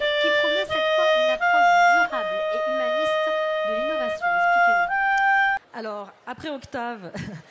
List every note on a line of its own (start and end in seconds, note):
0.00 0.67 D5
0.68 1.38 D#5
1.39 2.08 F5
2.09 4.19 D#5
4.20 4.87 F5
4.87 5.57 G5